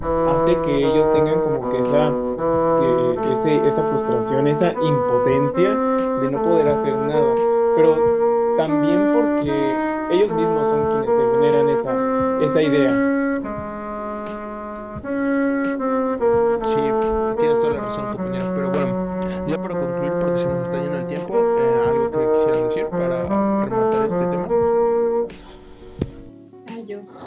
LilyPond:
\new Staff \with { instrumentName = "bassoon" } { \time 4/4 \tempo 4 = 76 e4 dis4 b,4 e4 | a2 b4 c'4 | a4 ais2 d'4 | dis'4 a4 ais4 c'4 |
cis'4 gis2 cis'4 | c'8 ais8 a4 ais8 gis8 fis4~ | fis4 f2 ais4 | dis4 f8 g8 a8 f8 ais4 | }